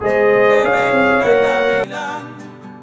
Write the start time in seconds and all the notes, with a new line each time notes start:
0.00 G#3 G#4 C5 D#5
0.62 C#4 C#5 F5
0.91 C4
1.24 A#3 A#4 F#5